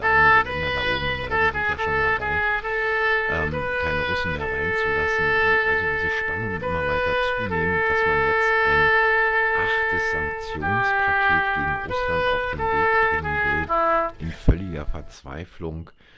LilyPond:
\new Staff \with { instrumentName = "oboe" } { \time 4/4 \tempo 4 = 136 a'4 b'2 a'8 gis'8 | a'4 gis'4 a'2 | b'2 a'2~ | a'2. b'4~ |
b'4 a'2.~ | a'1 | g'2. b'4~ | b'8 a'4. gis'4 e'4 | }